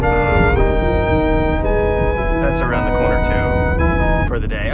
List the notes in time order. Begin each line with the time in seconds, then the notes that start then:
0.00 A#3 D4 A#4 F5
0.25 G#3
0.52 G3 D#4 G5
0.82 F3
1.07 D#3
1.59 G#3 B4 G#5
2.16 F#3 E4
2.31 E3
2.68 B3 D#4 F#5
3.75 E3 E4 G#5
3.99 D#4